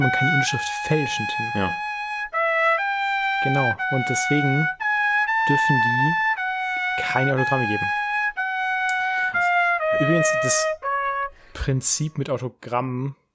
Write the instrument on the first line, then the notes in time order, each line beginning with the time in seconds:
trumpet
0.00 F#5
0.46 G#5
2.32 E5
2.78 G5
3.78 F#5
4.79 G#5
5.27 A5
6.36 F#5
7.35 G#5
8.35 F#5
9.33 F5
9.79 D#5
10.82 C#5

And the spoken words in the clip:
man kann die Unterschrift fälschen, Tim. Ja. Genau. Und deswegen dürfen die keine Autogramme geben. Krass. Übrigens, das Prinzip mit Autogrammen